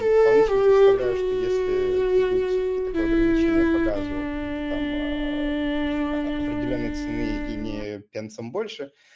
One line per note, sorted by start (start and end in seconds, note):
0.00 0.48 A4
0.48 0.97 G4
0.99 2.93 F#4
2.93 3.92 E4
3.94 7.85 D4